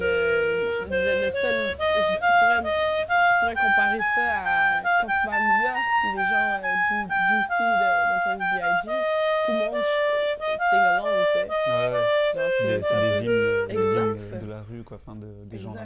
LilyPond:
\new Staff \with { instrumentName = "clarinet" } { \time 4/4 \tempo 4 = 136 ais'2 c''4 cis''4 | dis''4 f''4 dis''4 f''4 | g''4 gis''4 g''4 f''8 g''8 | a''4 ais''4 g''4 gis''4 |
g''4 f''2 g''8 f''8 | dis''2 d''4. dis''8 | f''4 d''4 dis''4 d''4 | c''4 d''4 ais'4 a'4 | }